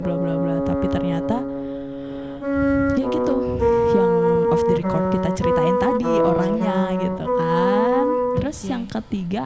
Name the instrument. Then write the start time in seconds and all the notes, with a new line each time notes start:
bassoon
0.00 C#3
2.39 C#4
3.01 B2
3.59 A#3
4.82 F#3
5.39 B3
6.02 E3
6.58 F#3
7.24 B3